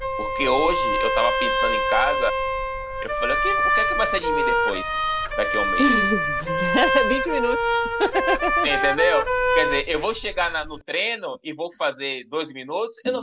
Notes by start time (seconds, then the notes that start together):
0.00 C5
3.07 D5
4.22 A#4
4.72 D#5
5.30 D5
6.45 C5
7.27 A#4
8.12 C5
8.38 D5
8.69 G4
8.96 A4
9.25 B4